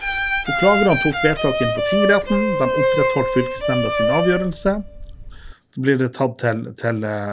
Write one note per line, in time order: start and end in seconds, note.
0.00 0.45 G5
0.45 0.89 F5
0.89 1.11 G5
1.12 1.35 F5
1.36 1.77 D#5
1.77 2.22 D5
2.26 3.60 C5
3.60 4.50 D5